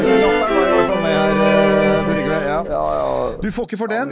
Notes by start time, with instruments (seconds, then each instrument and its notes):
0.00 cello A3, viola C4, violin A4 F5
0.23 cello B3, viola D4
0.47 cello C4, viola E4, violin G4 E5
0.67 viola F4, violin A4
0.89 cello G3, viola G4, violin B4 D5